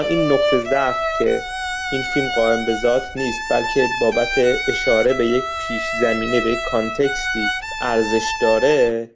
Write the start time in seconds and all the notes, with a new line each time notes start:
0.00 D5
0.64 E5
1.26 F#5
3.16 A5
4.11 G5
4.42 F#5
5.09 E5
7.02 F#5
7.61 A5